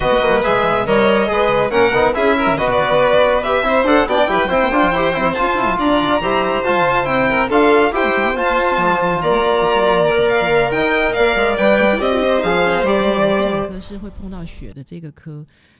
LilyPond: <<
  \new Staff \with { instrumentName = "violin" } { \time 4/4 \tempo 4 = 140 dis''4 e''4 dis''2 | fis''4 e''4 dis''16 d''4.~ d''16 | e''4 fis''8 g''2~ g''8~ | g''8 a''4 ais''2 a''8~ |
a''8 g''4 f''4 g''4 a''8~ | a''4. ais''2~ ais''8 | f''4 g''4 f''4 g''4 | dis''4 f''4 d''2 | }
  \new Staff \with { instrumentName = "violin" } { \time 4/4 b'2 cis''4 b'4 | ais'4 gis'8 ais'8 b'2~ | b'8 c''4 d''8 b'8 c''4.~ | c''4. d''4 c''4.~ |
c''4 ais'8 a'4 c''4.~ | c''4. d''2~ d''8~ | d''4 dis''4 d''2~ | d''8 c''2.~ c''8 | }
  \new Staff \with { instrumentName = "trombone" } { \time 4/4 fis'4 gis'4 ais'4 gis'4 | cis'8 dis'8 e'4 fis'2 | g'8 e'8 a'8 d'8 g'8 e'8 f'8 g'8 | e'8 f'2 g'4 f'8~ |
f'8 e'4 f'4 g'4 f'8~ | f'2.~ f'8 ais'8~ | ais'2. b'4 | g'4 gis'4 g'2 | }
  \new Staff \with { instrumentName = "bassoon" } { \time 4/4 b8 ais8 gis4 g4 gis4 | ais8 b8 cis'4 b2~ | b8 c'8 d'8 b8 e'8 c'8 d'8 e'8 | c'8 f'8 e'8 d'4 e'4 f'8~ |
f'8 c'4 d'4 e'4 f'8~ | f'8 f4 ais2~ ais8~ | ais4 dis'4 ais8 gis8 g4 | c'4 f4 g2 | }
>>